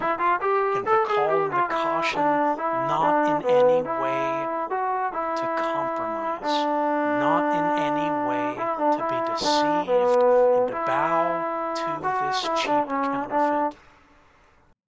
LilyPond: \new Staff \with { instrumentName = "trombone" } { \time 4/4 \tempo 4 = 140 e'8 f'8 g'4 a'8 gis'8 g'8 f'8 | e'4 d'4 e'4 d'4 | b4 e'2 fis'4 | e'2. d'4~ |
d'1 | e'8 d'8 e'4 d'4 b4~ | b4 e'2. | fis'4 e'8 d'8 cis'4 d'4 | }